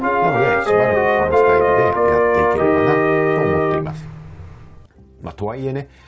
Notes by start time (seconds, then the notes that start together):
0.00 C#4 F4 G#4 F5
0.32 G4 A#4
0.65 G#3 G#4 C5 D#5
0.95 F#4
1.30 A3 F4 F5
1.60 D#5
1.94 A#3 A#4 D5
2.56 D#3 G4 D#5